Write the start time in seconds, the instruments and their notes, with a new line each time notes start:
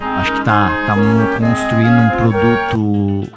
0.00 bassoon G#3, clarinet C4, oboe D#4, flute G#4
0.23 clarinet C#4, flute A#4
0.46 clarinet D#4, oboe G#4, flute C5
0.93 bassoon A#3, clarinet C#4, flute C#5
1.17 oboe G4
1.39 bassoon G#3, clarinet C4, oboe G#4, flute D#5
1.82 clarinet C#4, bassoon C#4, flute F5
2.07 bassoon C4, clarinet F4
2.29 bassoon A#3, clarinet A#4, oboe C#5, flute G5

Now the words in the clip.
acho que tá estamos construindo um produto